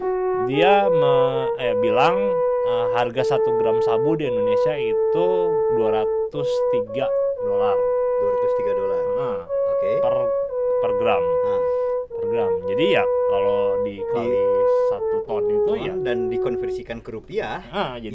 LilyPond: \new Staff \with { instrumentName = "horn" } { \time 4/4 \tempo 4 = 114 fis'4 gis'8 b'4 ais'8 b'4~ | b'2 a'2 | b'4 a'2. | b'4 cis''4 b'2~ |
b'2 cis''2 | b'2. ais'4 | b'2~ b'8 ais'8 b'4~ | b'8 a'8 gis'4 fis'2 | }